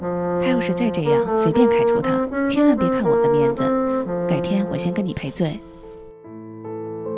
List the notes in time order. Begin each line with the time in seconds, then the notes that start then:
0.00 F3
1.04 A#3
1.25 A3
1.52 A#3
2.01 C4
2.30 C#4
2.54 D4
2.76 C4
3.03 A#3
3.56 C4
4.04 F3